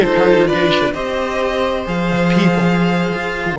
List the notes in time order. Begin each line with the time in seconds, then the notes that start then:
0.00 D#4 F4 A4 C5
0.47 D4 B4 D5
0.93 C4 G4 C5 D#5
1.85 F3 G#4 F5
3.13 F4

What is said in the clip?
a congregation of people who